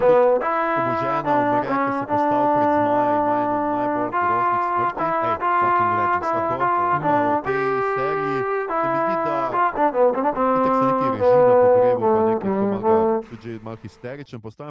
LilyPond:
\new Staff \with { instrumentName = "trombone" } { \time 4/4 \tempo 4 = 145 b4 e'2 d'4 | cis'4 d'2.~ | d'2 f'2 | e'4 f'2 e'4 |
f'4 d'4 g'2~ | g'4 e'2 f'8 d'8 | b8 c'16 d'16 c'2 b4~ | b4 a4 g4 a4 | }